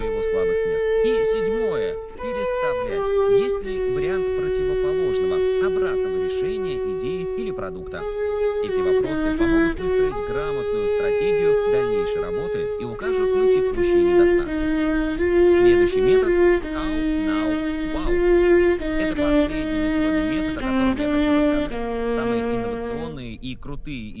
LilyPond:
\new Staff \with { instrumentName = "viola" } { \time 4/4 \tempo 4 = 83 a'2. b'4 | g'4 fis'2.~ | fis'2. gis'4 | fis'8 dis'8 e'8 fis'8 gis'2~ |
gis'2 fis'4 f'4 | dis'4 f'4 fis'8 f'8 dis'4~ | dis'4 f'4 dis'8 d'8 dis'4~ | dis'8 c'8 d'4 ais2 | }